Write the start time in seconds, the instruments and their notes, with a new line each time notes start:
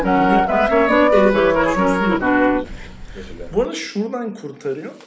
0.00 bassoon F#3, clarinet C#4, oboe A#4, flute F#5
0.47 bassoon G#3, clarinet B3, oboe B4, flute E5
0.70 bassoon A#3, clarinet C#4, oboe C#5
0.87 bassoon B3, clarinet D4, flute D5
1.10 clarinet F#4, oboe B4
1.32 bassoon E3, clarinet G4, flute C#5
1.54 clarinet E4, oboe A#4
1.65 oboe G#4
1.75 bassoon F#3, clarinet C#4, oboe A#4
2.01 clarinet F#4
2.08 clarinet E4
2.18 bassoon B2, clarinet D4, oboe F#4, flute B4